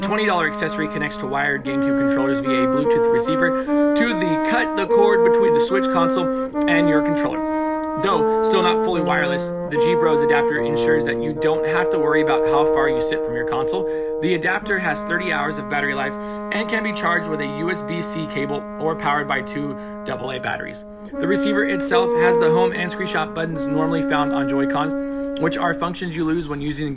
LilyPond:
\new Staff \with { instrumentName = "bassoon" } { \time 4/4 \tempo 4 = 74 gis2 cis'4 c'8 ais8 | c'8 d'8 dis'4 ais4 c'4 | d'4 dis'4 a4 f4 | ais4 ais,4 dis2~ |
dis2 gis2~ | gis1~ | gis2 cis'4 ais4 | gis4 cis'2. | }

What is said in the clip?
$20 accessory connects to wired GameCube controllers via a Bluetooth receiver to the cut the cord between the Switch console and your controller. Though still not fully wireless, the G Bros adapter ensures that you don't have to worry about how far you sit from your console. The adapter has 30 hours of battery life and can be charged with a USB C cable or powered by two AA batteries. The receiver itself has the home and screenshot buttons normally found on Joy-Cons, which are functions you lose when using